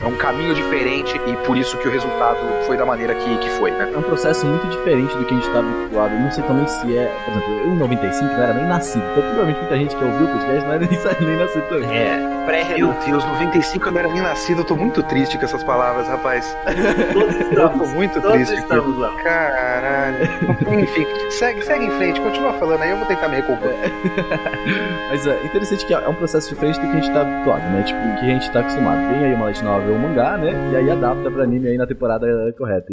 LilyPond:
<<
  \new Staff \with { instrumentName = "flute" } { \time 4/4 \tempo 4 = 61 dis''2 f''4 fis''4 | dis''2 fis''4 gis''4 | f''4 fis''4 f''4 dis''4 | f''4 g''4 gis''4 g''4~ |
g''4 gis''4 g''4 ais''4 | gis''2 f''4 g''4 | gis''2. f''4 | fis''4 f''4 dis''4 cis''4 | }
  \new Staff \with { instrumentName = "oboe" } { \time 4/4 ais'4 b'2 cis''4 | b'4 ais'4 gis'8 ais'8 c''4 | cis''4 dis''4 cis''4 c''4 | cis''8 c''8 ais'4 c''4 ais'4~ |
ais'1 | gis'4 c''4 cis''8 c''8 ais'4 | c''2. gis'4~ | gis'1 | }
  \new Staff \with { instrumentName = "viola" } { \time 4/4 fis'2 gis'4 fis'4~ | fis'4. f'8 dis'4 gis'4~ | gis'1~ | gis'4 dis'2.~ |
dis'4 f'4 dis'2~ | dis'4 gis'2 dis'4~ | dis'2. cis'4 | dis'4 cis'4 c'4 f'4 | }
  \new Staff \with { instrumentName = "double bass" } { \time 4/4 dis'8 cis'8 b4 ais8 gis8 ais4 | b4 dis'8 cis'8 c'8 ais8 gis4 | cis'4 c'4 cis'4 gis4 | cis'4 dis'4 gis4 dis4 |
dis'4 d'4 dis'2 | c'4 gis4 cis'4 dis'4 | gis2. cis'4 | c'4 cis'4 gis4 cis4 | }
>>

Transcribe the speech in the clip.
É um caminho diferente e por isso que o resultado foi da maneira que, que foi, né? É um processo muito diferente do que a gente tá habituado. Eu não sei também se é. Por exemplo, eu em 95 não era nem nascido. Então, provavelmente muita gente que ouviu o podcast não era nem, nem nascido também. É, Meu pré-Renan. Deus, 95 eu não era nem nascido, eu tô muito triste com essas palavras, rapaz. Todos Eu tô estamos. muito Todos triste. estamos lá. Caralho. Enfim, segue, segue em frente, continua falando aí, eu vou tentar me recompor. Mas é interessante que é um processo diferente do que a gente tá habituado, né? Tipo, o que a gente tá acostumado. Vem aí uma light novel, um mangá, né? E aí adapta pra anime aí na temporada correta.